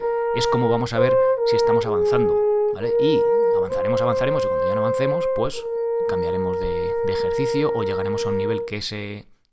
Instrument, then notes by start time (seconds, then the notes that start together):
horn
0.00 A#4
0.94 C5
1.37 A#4
1.83 G#4
2.79 A#4
3.68 C5
5.53 A#4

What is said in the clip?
es como vamos a ver si estamos avanzando. ¿vale? Y avanzaremos, avanzaremos y cuando ya no avancemos, pues cambiaremos de, ejercicio o llegaremos a un nivel que ese